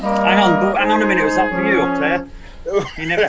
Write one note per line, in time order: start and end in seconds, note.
0.00 0.74 G3
0.00 0.76 A#3
0.00 0.75 A#4
0.00 0.75 D#5
0.74 1.49 G#3
0.74 1.50 D#4
0.74 2.25 G#4
0.74 1.49 C5
1.49 2.25 F3
1.49 2.25 C#4
1.49 2.24 C#5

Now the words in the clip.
Hang on, hang on a minute. Was that for you or Claire? You never